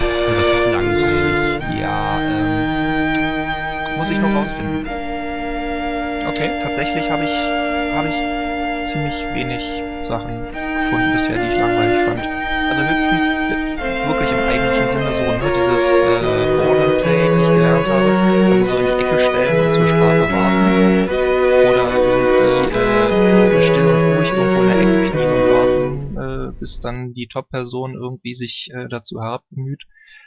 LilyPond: <<
  \new Staff \with { instrumentName = "violin" } { \time 4/4 \tempo 4 = 74 d''4 f''4 g''2~ | g''2 f''2~ | f''1~ | f''4 g''4 f''4 g''4~ |
g''4 f''4. dis''8 cis''4 | dis''4 cis''2 dis''4 | e''2 dis''4 b'4 | e''8 dis''8 cis''2 b'4 | }
  \new Staff \with { instrumentName = "violin" } { \time 4/4 ais'1~ | ais'1~ | ais'1~ | ais'1~ |
ais'4 c''2 ais'4 | b'2 ais'4 b'4~ | b'4 ais'4 b'4 fis'4 | b'2 ais'4 fis'4 | }
  \new Staff \with { instrumentName = "viola" } { \time 4/4 f'2 dis'2~ | dis'2 d'2~ | d'1~ | d'4 dis'4 f'4 dis'4~ |
dis'4 c'2 f'4 | fis'4 gis'4 fis'2 | gis'4 cis'4 fis'4 dis'4 | gis'2 fis'8 e'8 dis'4 | }
  \new Staff \with { instrumentName = "cello" } { \time 4/4 ais4 d4 dis2~ | dis4 g8 dis8 ais2~ | ais1~ | ais4 dis'4 d'4 dis'4~ |
dis'4 a2 ais4 | dis4 e4 fis4 b4 | e4 fis4 b4. ais8 | gis8 fis8 e4 fis4 b,4 | }
>>